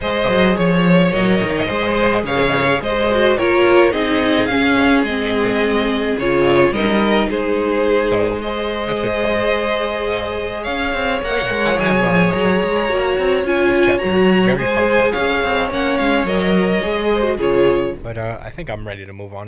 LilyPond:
<<
  \new Staff \with { instrumentName = "violin" } { \time 4/4 \tempo 4 = 107 dis''4 cis''4 dis''2 | f''4 dis''4 cis''4 dis''4 | f''4 dis''2 cis''4 | dis''4 c''2 dis''4~ |
dis''2. f''4 | fis''4 gis''4 ais''2 | gis''4 ais''4 gis''4 f''4 | fis''8 f''8 dis''2 cis''4 | }
  \new Staff \with { instrumentName = "violin" } { \time 4/4 c''4 cis''2 c''4 | cis''4 c''4 ais'4 gis'4~ | gis'1 | ais'4 gis'2 c''4~ |
c''2. cis''4~ | cis''1~ | cis''2 c''4 cis''4~ | cis''2~ cis''8 c''8 gis'4 | }
  \new Staff \with { instrumentName = "viola" } { \time 4/4 gis'2 ais'4 gis'4~ | gis'4. fis'8 f'4 dis'4 | cis'4 c'2 f'4 | dis'2. gis'4~ |
gis'1 | ais'4 gis'2 fis'4 | f'4 fis'4 gis'2 | cis'4 ais'4 gis'8. fis'16 f'4 | }
  \new Staff \with { instrumentName = "cello" } { \time 4/4 gis8 fis8 f4 fis8 dis8 gis4 | cis4 gis4 ais4 c'4 | cis'4 gis2 cis4 | g4 gis2.~ |
gis2. cis'8 c'8 | ais8 gis8 fis8 f8 fis8 gis8 ais8 c'8 | cis'4 fis4 gis4 cis'8 c'8 | ais8 gis8 fis4 gis4 cis4 | }
>>